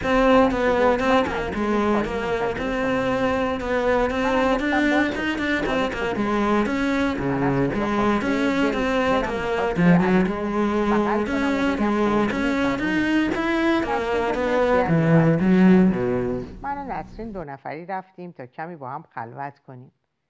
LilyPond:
\new Staff \with { instrumentName = "cello" } { \time 4/4 \tempo 4 = 117 c'4 b4 c'8 ais8 gis4 | ais4 c'2 b4 | c'4 d'4 dis'8 d'8 c'8 ais8 | gis4 cis'4 cis4 gis4 |
cis'4 c'4 ais4 f8 fis8 | gis2 cis'4 gis4 | cis'4 dis'4 e'4 ais4 | b4 e4 fis4 b,4 | }